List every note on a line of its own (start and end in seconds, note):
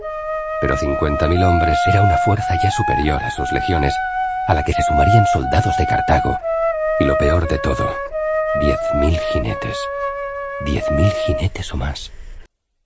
0.00 1.34 D#5
1.34 2.35 F5
2.37 2.70 F#5
2.70 3.03 G#5
3.04 3.17 F#5
3.17 3.34 G#5
3.35 4.69 F#5
4.71 5.38 F5
5.39 6.40 F#5
6.41 6.72 E5
6.72 7.39 D#5
7.42 8.09 C#5
8.10 8.75 D#5
8.75 9.09 E5
9.10 9.44 D#5
9.47 10.77 C#5
10.77 11.45 D#5